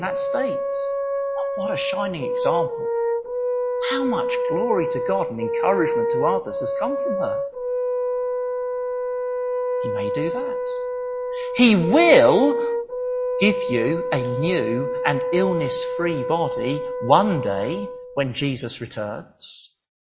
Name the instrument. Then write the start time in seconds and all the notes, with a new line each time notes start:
horn
0.00 C#5
2.18 B4
2.69 A#4
3.24 B4
5.37 A#4
6.44 C#5
7.52 B4
11.79 A#4
12.89 B4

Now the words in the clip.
that state. What a shining example. How much glory to God and encouragement to others has come from her. He may do that. He will give you a new and illness free body one day when Jesus returns.